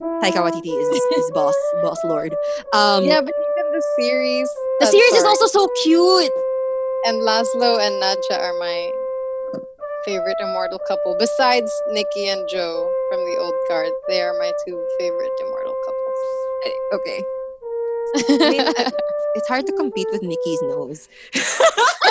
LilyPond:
\new Staff \with { instrumentName = "horn" } { \time 4/4 \tempo 4 = 92 e'4 b'4 cis''8 d''8 e''8 d''8 | cis''4 d''2 c''4~ | c''8 b'8 c''2.~ | c''2. d''8 e''8~ |
e''8 d''2. c''8~ | c''4. d''4 c''4.~ | c''2. ais'4~ | ais'4 d''4 g'8 a'8 b'4 | }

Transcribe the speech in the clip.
Taika Waititi is is boss, boss lord. Um, yeah, but even the series. the uh, series is also so cute. and Laszlo and Nadja are my favorite immortal couple. Besides Nicky and Joe from the old guard, they are my two favorite immortal couples. Eh, Okay, mean, I- it's hard to compete with Nicky's nose. It-